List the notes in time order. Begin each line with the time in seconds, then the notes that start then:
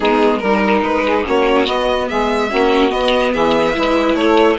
0.00 G#3 B3 D#4 G#4
0.38 G3 D#4 A#4
0.82 G#3 B4
1.05 G#4
1.24 A#3 C#4 F#4 C#5
1.65 B3 D#5
2.08 G#3 G#4 E5
2.48 A#3 C#4 F#4
2.90 B3 D#5
3.32 E3 G#4 E5
3.74 G#3 E4 B4
4.14 A3 A4 C#5